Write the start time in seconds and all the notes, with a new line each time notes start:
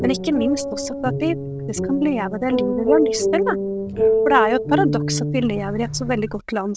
0.00 F#3
0.33 C#4
1.05 C#3
1.76 F#3
2.49 B3
2.84 A3
3.19 G3
3.97 A3
4.65 D3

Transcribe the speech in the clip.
Men ikke minst også for at vi faktisk kan leve det livet vi har lyst til. Da. Ja. For det er jo et paradoks at vi lever i et så veldig godt land